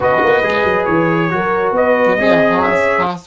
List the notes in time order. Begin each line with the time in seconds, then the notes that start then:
0.00 B3 F#4 B4 D#5
0.22 A#3
0.42 G#3 G#4
0.63 F#3
0.85 E3 C#5
1.30 F#3 F#4 A#4
1.71 B3 B4 D#5
2.18 C4 G#4 D#5
2.61 C#4 C#5 E5